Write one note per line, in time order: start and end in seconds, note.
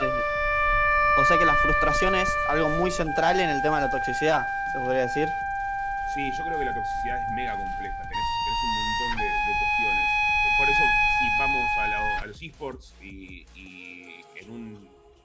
0.00 3.05 D5
3.05 8.12 G5
8.12 9.14 A#5
9.16 12.21 G#5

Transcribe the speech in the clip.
Eh, O sea que la frustración es algo muy central en el tema de la toxicidad, se podría decir. Sí, yo creo que la toxicidad es mega compleja, tenés, tenés un montón de, de cuestiones. Por eso, si vamos a, la- a los esports y, y en, un,